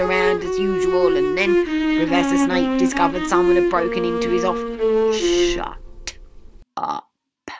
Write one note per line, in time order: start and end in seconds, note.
0.00 0.41 G#4
0.44 1.44 F#4
1.44 1.65 F4
1.66 2.07 D#4
2.07 2.48 C#4
2.48 2.90 C4
2.92 3.12 C#4
3.15 3.31 D#4
3.31 3.73 F4
3.75 4.78 A#3
4.78 5.19 A3
5.19 5.61 F3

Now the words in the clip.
around as usual, and then Professor Snape discovered someone had broken into his off. Shut up,